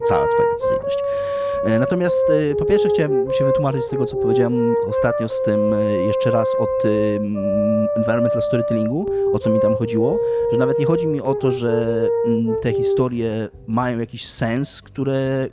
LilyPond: \new Staff \with { instrumentName = "horn" } { \time 4/4 \tempo 4 = 147 ais'4. c''8 cis''2~ | cis''4 c''4 gis'4. g'8 | c''4 ais'8 gis'8 g'4 ais'4 | c''8 d''8 c''2.~ |
c''2 d''2~ | d''2 g'4 c''4 | ais'2.~ ais'8 gis'8 | g'8 a'8 ais'4. a'8 g'4 | }